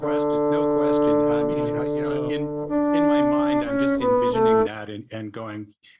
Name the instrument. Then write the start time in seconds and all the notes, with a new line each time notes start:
bassoon
0.00 D3
2.68 D4
3.65 C#4
3.99 B3
4.32 A3